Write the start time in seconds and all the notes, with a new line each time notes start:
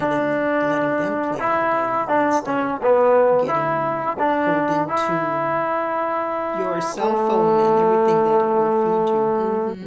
0.00 D4
1.39 E4
2.07 D4
2.45 C#4
2.82 B3
3.47 E4
4.19 D4
4.88 E4
6.98 A3